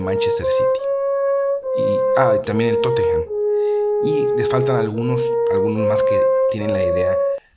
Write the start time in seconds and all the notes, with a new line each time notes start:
0.00 A#4
0.41 C5
0.78 C#5
1.62 C5
2.45 A#4
3.26 G#4
4.94 A#4
5.75 C5
6.58 C#5